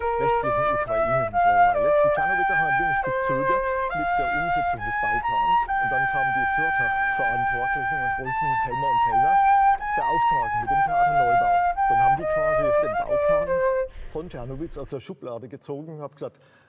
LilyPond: \new Staff \with { instrumentName = "flute" } { \time 4/4 \tempo 4 = 138 ais'4 d''4 e''4 f''4 | d''4 g''2 c''4~ | c''4 f''2 gis''4 | ais''4 g''2.~ |
g''2. a''4 | ais''4 g''4. gis''8 ais''4 | gis''8 g''8 f''2 g''4 | dis''4 d''8 dis''16 f''16 d''4 c''4 | }